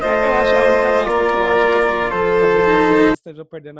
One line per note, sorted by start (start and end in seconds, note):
0.00 1.05 A3
0.00 2.64 F4
0.00 1.05 C5
0.00 1.05 D#5
1.05 2.11 A#3
1.05 2.10 A#4
1.05 2.10 D5
2.10 3.15 F3
2.10 3.15 A4
2.10 3.15 C5
2.64 3.15 D#4